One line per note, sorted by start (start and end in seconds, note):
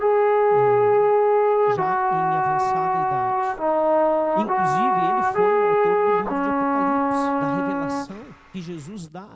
0.00 1.77 G#4
1.77 3.56 F#4
3.57 4.47 D#4
4.48 5.34 F#4
5.34 6.24 G#4
6.29 8.08 C#4